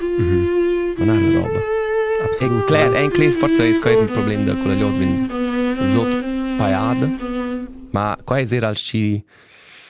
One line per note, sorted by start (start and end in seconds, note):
0.00 0.96 F4
0.96 1.44 E4
1.44 2.39 A4
2.39 3.11 G4
3.11 3.35 F4
3.35 3.83 E4
3.83 4.07 A3
4.08 4.32 B3
4.33 5.29 C4
5.29 5.75 B3
5.75 5.99 C4
5.99 6.21 B3
6.21 7.17 C4
7.19 7.67 B3